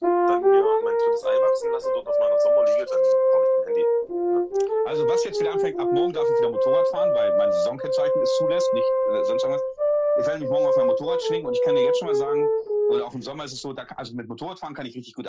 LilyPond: \new Staff \with { instrumentName = "horn" } { \time 4/4 \tempo 4 = 147 f'4 g'8 a'8 ais'4 c''4 | ais'8 c''8 d''2 c''4~ | c''4 ais'4 f'4 g'8 a'8 | ais'4 gis'8 g'8 f'4 ais'4 |
c''4 d''2 c''4~ | c''1 | d''4. c''4. b'8 a'8 | b'4. gis'8 a'4 gis'4 | }